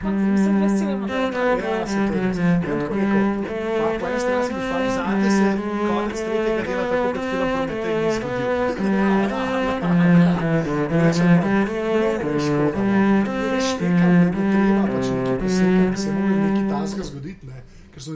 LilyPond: \new Staff \with { instrumentName = "cello" } { \time 4/4 \tempo 4 = 113 g2 c'8 b8 a8 g8 | fis8 f8 d8 g4 a4 b8~ | b8 c'4 g4 gis4 a8~ | a8 b4 c'4 a4 b8~ |
b8 g4 c'4 f4 e8 | d8 e8 f8 g8 a4 d4 | g4 c'4 f4 g4 | c4 fis4 g2 | }